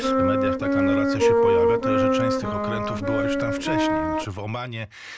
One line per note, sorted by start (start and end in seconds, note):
0.00 0.59 C4
0.59 1.18 C#4
1.18 1.79 A#3
1.80 2.41 C4
2.41 2.99 G#3
2.99 3.60 C#4
3.64 4.25 D#4